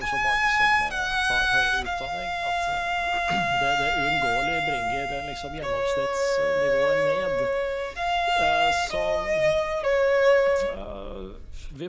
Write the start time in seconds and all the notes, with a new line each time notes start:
0.00 G#5
0.90 F#5
1.85 F5
5.62 C#5
7.95 F5
8.89 D#5
9.83 C#5